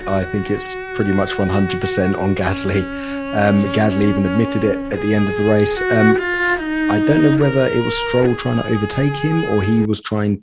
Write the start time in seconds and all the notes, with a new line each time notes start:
0.00 F#4
2.46 C#4
4.94 G#4
5.76 F#4
6.18 F4
6.57 D#4
7.41 A#4
8.25 G#4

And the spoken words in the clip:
I think it's pretty much 100% on Gasly. Um, Gasly even admitted it at the end of the race. Um, I don't know whether it was Stroll trying to overtake him, or he was trying